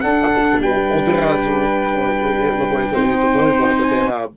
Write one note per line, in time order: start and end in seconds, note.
0.00 2.93 D4
0.00 0.58 D4
0.00 0.61 A4
0.00 0.58 F#5
0.58 2.91 G3
0.58 2.93 B4
0.58 3.82 G5
2.93 4.10 C4
2.93 4.09 D#4
2.93 4.10 C5
3.82 4.10 G#5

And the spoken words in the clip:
ako k tomu odrazu, e, lebo je to, je to veľmi bohatá téma.